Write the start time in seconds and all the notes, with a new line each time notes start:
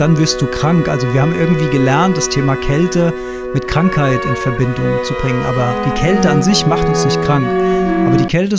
0.00 B3 F#4 B4 D#5
3.67 A#3 C#5
4.59 B3 B4 D#5
5.06 A#3
5.54 G#3 B3
5.99 F#3 A#4
6.47 E3 G#4 C#5
7.40 F#3 A#3 F#4
7.85 E4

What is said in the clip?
dann wirst du krank. Also wir haben irgendwie gelernt, das Thema Kälte mit Krankheit in Verbindung zu bringen. Aber die Kälte an sich macht uns nicht krank. Aber die Kälte